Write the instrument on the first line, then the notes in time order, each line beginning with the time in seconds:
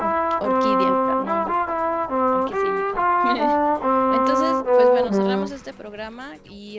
trombone
0.00 E4
0.43 C4
1.26 E4
1.48 F4
1.67 E4
2.09 C4
2.51 G4
2.96 F4
3.37 D4
3.82 C4
4.64 B3
5.07 G3